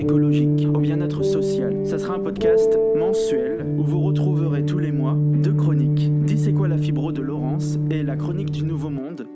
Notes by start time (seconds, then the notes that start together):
0.00 D3
1.17 G3
2.39 A3
3.58 D3